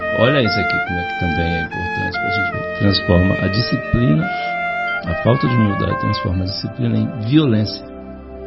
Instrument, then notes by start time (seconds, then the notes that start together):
trumpet
0.00 D#5
0.43 F5
0.85 G5
1.70 G#5
2.12 F5
2.52 D#5
4.20 F5
5.05 D#5
5.25 C#5
5.47 C5
5.67 C#5
5.90 C5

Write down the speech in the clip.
Olha isso aqui, como é que também é importante para a gente ver. Transforma a disciplina, a falta de humildade transforma a disciplina em violência.